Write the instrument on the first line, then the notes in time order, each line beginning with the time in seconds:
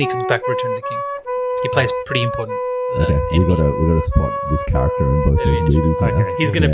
saxophone
0.00 F#4
0.40 B4
0.80 C#5
1.24 B4
2.06 C#5
2.46 B4
4.09 C#5
4.70 B4
5.31 A#4
5.72 B4